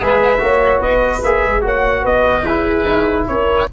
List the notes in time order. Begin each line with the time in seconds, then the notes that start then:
0.00 G#3 G#4 B4 E5
0.38 A#3 F#4 C#5
0.79 B3 B4 D#5
1.23 A#3 G#4 E5
1.44 G#3
1.61 A#3 F#4 C#5 F#5
2.02 B3 B4 D#5
2.43 E4 G#4 B4
2.84 D#4
3.27 C#4 A#4 C#5